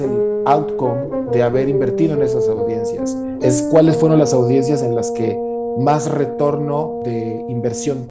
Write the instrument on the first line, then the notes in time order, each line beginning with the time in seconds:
tuba
0.01 G#3
0.83 C#4
1.10 C4
1.27 A#3
1.52 G#3
1.70 G3
2.13 A3
2.56 A#3
2.97 C4
3.41 D4
3.83 A#3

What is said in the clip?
el outcome de haber invertido en esas audiencias. Es cuáles fueron las audiencias en las que más retorno de inversión